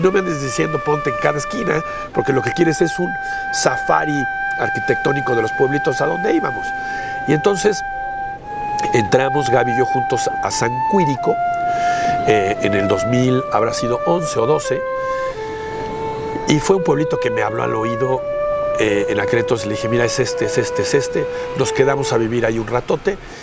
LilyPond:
\new Staff \with { instrumentName = "flute" } { \time 4/4 \tempo 4 = 86 d''2. g''4~ | g''1~ | g''1 | gis''4 g''2 a''4 |
f''2 e''4 d''4~ | d''4 c''4 a'2 | b'4 cis''4 d''4 b'4 | cis''4 b'2 a'4 | }